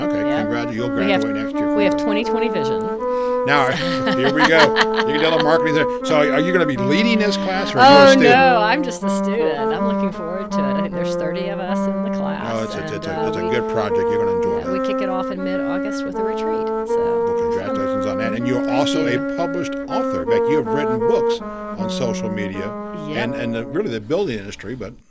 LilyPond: \new Staff \with { instrumentName = "bassoon" } { \time 4/4 \tempo 4 = 80 d'4 cis'4 d'4 a4 | b4 c'4 a4 b4 | c'4 g4 gis8 g8 f4 | g8 dis16 a16 g8 gis8 g8 f4 g8~ |
g8 gis4 a4 ais4 c'8~ | c'8 cis'4 a4 ais4 c'8~ | c'8 cis'2 c'8 ais8 a8 | ais8 gis8 fis4 gis4 cis4 | }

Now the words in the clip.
Okay, Yeah. congratulations. You'll We have- graduate next year. We have 2020 vision. Now, here we go. You can do a little marketing there. So, are you going to be leading this class, or are Oh you a student? no, I'm just a student. I'm looking forward to it. I think there's 30 of us in the class. Oh, it's, it's, and, it's, a, uh, it's a good project. You're going to enjoy Yeah, we kick it off in mid-August with a retreat. So well, it'll be fun. congratulations on that. And you're also a published author. In fact, you have written books on social media Yep. and, and the, really the building industry, but